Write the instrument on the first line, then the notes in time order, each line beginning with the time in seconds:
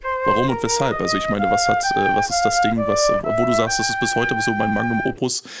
flute
0.03 C5
0.48 A#4
0.90 D#5
1.37 F5
1.82 G5
2.29 F5
2.76 D5
3.23 E5
3.65 G5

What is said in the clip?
Warum und weshalb? Also ich meine, was hat, äh, was ist das Ding, was, wo du sagst, das ist bis heute so mein Magnum Opus,